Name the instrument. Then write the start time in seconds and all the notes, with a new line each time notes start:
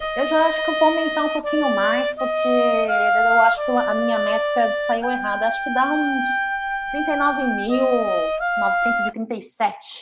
clarinet
0.00 D#5
1.43 D5
2.16 D#5
2.87 F5
3.56 D5
5.01 G5
7.69 D#5
8.39 F5